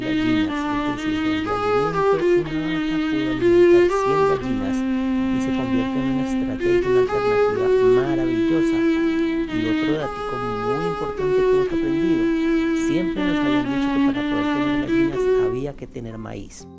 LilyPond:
\new Staff \with { instrumentName = "viola" } { \time 4/4 \tempo 4 = 123 dis'4 d'4 dis'4 gis'4 | g'8 f'8 dis'2 f'4 | g'4 c'2.~ | c'4. f'8 fis'8 gis'4 fis'8~ |
fis'8 e'2. dis'8~ | dis'8 gis'2~ gis'8 fis'4 | e'2. d'4 | cis'4 d'4. e'8 fis'4 | }